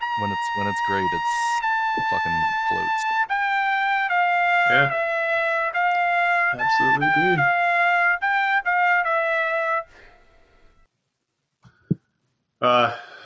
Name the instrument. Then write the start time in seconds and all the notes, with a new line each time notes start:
trumpet
0.00 A#5
1.61 A5
3.29 G5
4.09 F5
4.89 E5
5.73 F5
6.58 A5
7.00 G5
7.36 F5
8.21 G5
8.65 F5
9.04 E5